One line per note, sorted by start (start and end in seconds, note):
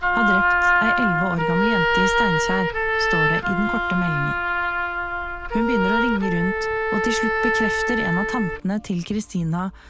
0.01 1.37 F4
1.37 2.73 A#4
2.73 3.41 A4
3.41 5.48 F4
5.50 6.19 A#4
6.20 8.60 A4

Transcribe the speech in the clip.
har drept ei elleve år gammel jente i Steinkjer, står det i den korte meldingen. Hun begynner å ringe rundt, og til slutt bekrefter en av tantene til Kristina